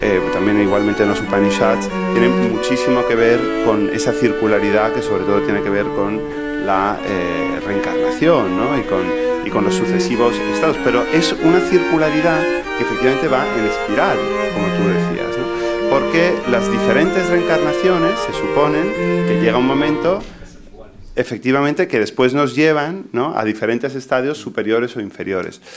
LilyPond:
<<
  \new Staff \with { instrumentName = "violin" } { \time 4/4 \tempo 4 = 95 b'4 fis''4 b'4 cis''4 | d''4 e''4 fis''2~ | fis''1~ | fis''1 |
gis''4 fis''4 f''8 g''8 gis''4 | g''4 f''4 dis''2 | d''2 dis''4 f''8 dis''8 | d''4 c''2 ais'4 | }
  \new Staff \with { instrumentName = "violin" } { \time 4/4 fis'2 b'4 ais'4 | b'4 a'2.~ | a'2. cis''4 | b'4 cis''4 b'4 ais'4 |
b'4 ais'4 gis'8 ais'8 c''4 | ais'8 dis''8 c''2. | ais'2. c''4~ | c''8 ais'4. a'4 f'4 | }
  \new Staff \with { instrumentName = "viola" } { \time 4/4 d'4 cis'4 d'4 fis'4~ | fis'4 e'4 d'2~ | d'2. cis'4 | dis'4 cis'4 dis'8. e'16 fis'8 f'8 |
dis'4 cis'8 dis'8 f'4 dis'8 f'8 | g'4 gis'4 g'4 gis'4 | f'2 g'4 f'4~ | f'8 g'16 gis'16 g'4 f'8 dis'8 d'4 | }
  \new Staff \with { instrumentName = "cello" } { \time 4/4 b4. a8 g4 fis4 | b4 cis'4 d'2 | d2 d'4 ais4 | b4 ais4 b4 fis4 |
gis4 ais8 c'8 cis'4 c'8 d'8 | dis'8 c'8 gis8 ais8 c'8 gis8 f4 | ais4 gis4 g4 a4 | ais4 dis4 f4 ais,4 | }
>>